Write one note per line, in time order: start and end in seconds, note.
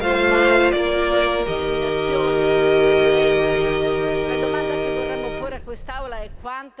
0.00 0.72 A3
0.00 1.45 F4
0.00 0.74 C5
0.00 0.71 F5
0.71 1.45 A#3
0.71 5.46 A#4
0.71 1.43 D5
1.45 5.45 D#3
1.45 5.43 G4
1.45 5.44 D#5